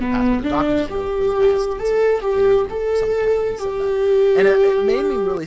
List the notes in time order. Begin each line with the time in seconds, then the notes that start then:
0.00 B3
0.43 D4
0.90 G4
1.79 A4
2.21 G4
2.69 A4
3.58 G4